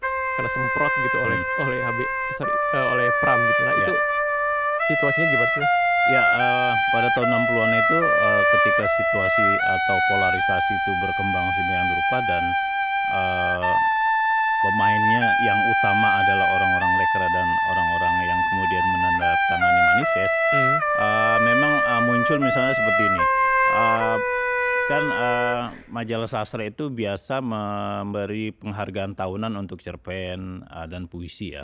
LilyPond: \new Staff \with { instrumentName = "trumpet" } { \time 4/4 \tempo 4 = 75 c''2. d''4~ | d''2 e''4 f''4 | g''4 e''4 d''4 e''4 | fis''4 g''2.~ |
g''4 a''2 g''4~ | g''4 a''2. | g''8 f''8 e''4 d''2 | e''4 c''4 b'2 | }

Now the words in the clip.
kena semprot gitu oleh oleh HB sorry eh, oleh Pram gitu nah Ya. itu situasinya gimana sih mas? Ya, eh, pada tahun 60-an itu eh, ketika situasi atau polarisasi itu berkembang sedemikian rupa dan eh, pemainnya yang utama adalah orang-orang lekra dan orang-orang yang kemudian menandatangani manifest, eh, memang eh, muncul misalnya seperti ini. Eh, kan eh, majalah sastra itu biasa memberi penghargaan tahunan untuk cerpen eh, dan puisi ya.